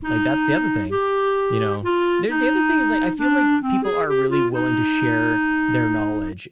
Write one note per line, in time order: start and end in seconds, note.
0.02 0.88 D#4
0.88 1.79 G4
1.82 2.27 F4
2.27 3.16 D#4
3.16 3.61 D4
3.61 3.82 C4
3.82 4.05 G#4
4.07 4.29 G4
4.29 4.51 F4
4.52 6.32 D#4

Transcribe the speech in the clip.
Like that's the other thing, you know. There's the other thing is like I feel like people are really willing to share their knowledge.